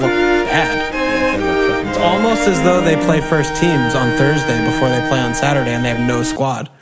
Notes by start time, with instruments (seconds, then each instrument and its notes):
0.00 cello D4, viola F4, violin A#4 F5
0.46 cello D#4, viola D#4, violin G5
0.91 cello C4, violin C5 G#5
1.37 cello A#3, violin G4 G5
1.84 cello G#3, violin C5 F5
2.30 cello A#3, viola D4, violin A#4
2.51 cello G#3, viola C4
2.74 cello G3, viola D4
3.01 cello F3
3.19 cello D#3, viola D#4, violin G5
5.95 cello D#4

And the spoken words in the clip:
look bad. Yeah, they look fucking. It's bad. almost as though they play first teams on Thursday before they play on Saturday and they have no squad.